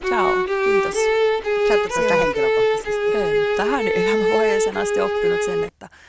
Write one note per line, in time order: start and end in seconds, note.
0.02 0.47 F#4
0.47 0.94 G4
0.94 1.41 A4
1.43 1.89 G#4
1.89 2.33 B4
2.33 2.80 A4
2.85 3.77 G#4
3.77 4.71 A4
4.73 5.68 G#4